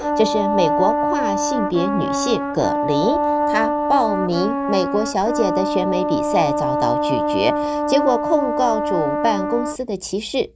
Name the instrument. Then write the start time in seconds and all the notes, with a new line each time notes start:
trombone
0.00 D4
1.72 C#4
2.60 D4
4.30 C#4
5.24 D4